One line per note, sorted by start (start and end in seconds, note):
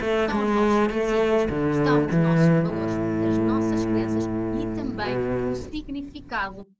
0.00 0.29 A3
0.31 0.89 G#3
0.89 1.48 A3
1.49 2.08 D3
2.11 2.69 E3
2.69 5.01 A2
5.01 5.60 B2